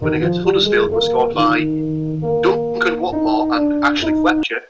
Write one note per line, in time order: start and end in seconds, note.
0.01 0.21 D#3
0.21 0.43 F3
0.43 0.64 G3
0.64 0.86 G#3
0.91 1.34 A#3
1.34 2.22 D#3
2.22 3.11 A#3
3.12 3.54 D#4
3.54 3.99 D4
4.02 4.43 D#4